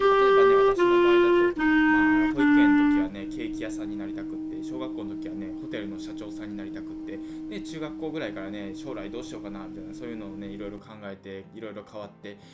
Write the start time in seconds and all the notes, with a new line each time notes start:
0.00 G4
0.76 F4
1.56 D#4
2.35 D4
3.09 D#4